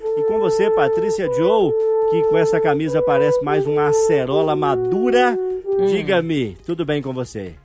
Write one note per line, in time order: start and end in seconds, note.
0.00 1.21 A4
1.23 1.60 B4
1.60 2.81 A4
2.85 3.45 B4
3.46 3.64 G4
3.64 4.25 A4
4.29 4.46 G4
4.46 5.64 F#4
5.64 6.04 G4